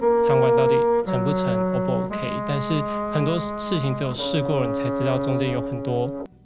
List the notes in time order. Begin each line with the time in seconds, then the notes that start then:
0.00 A#3
1.05 F#3
2.09 G#3
4.17 C#3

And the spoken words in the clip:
场馆到底成不成，O 不 OK。但是很多事情只有试过了，你才知道中间有很多